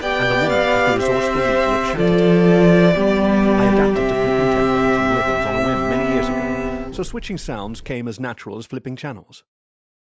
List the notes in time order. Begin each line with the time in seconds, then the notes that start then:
0.00 B3 G4 D5 G5
0.49 F5
0.96 C4 C5 E5
1.95 F3 F4 A4 D5
2.93 G3 B3 G4
3.93 C3 C4 E5
5.90 B3